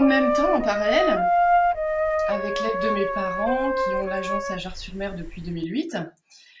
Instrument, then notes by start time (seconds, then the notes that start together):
flute
0.00 D5
0.59 D#5
1.16 F5
1.74 D#5
2.31 C#5
3.46 C5
4.04 C#5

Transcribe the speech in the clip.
même temps, en parallèle, avec l'aide de mes parents qui ont l'agence à Jars-sur-Mer depuis 2008,